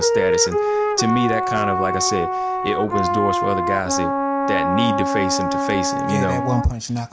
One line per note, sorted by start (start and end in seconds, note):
0.00 0.48 A#4
0.50 0.97 G#4
0.97 2.88 F#4
2.90 3.84 F4
3.84 6.68 C#4